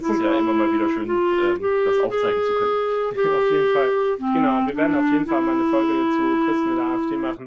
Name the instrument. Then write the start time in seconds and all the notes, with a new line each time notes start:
clarinet
0.00 E4
1.05 F4
1.59 G4
2.08 G#4
3.14 G4
4.18 C4
4.72 D4
5.25 E4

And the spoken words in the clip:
ist Punkt ja auch. immer mal wieder schön, ähm, das aufzeigen zu können. auf jeden Fall. Genau, wir werden auf jeden Fall mal eine Folge zu Christen in der AfD machen,